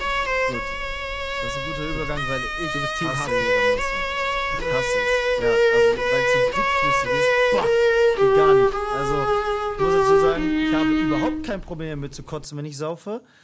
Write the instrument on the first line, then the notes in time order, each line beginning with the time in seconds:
viola
0.00 C#5
0.25 C5
0.53 C#5
2.16 D#5
3.27 B4
3.78 C#5
4.61 B4
5.41 A#4
5.96 B4
6.52 C#5
7.04 B4
7.62 A#4
8.16 G4
8.72 G#4
9.78 G4
10.36 D#4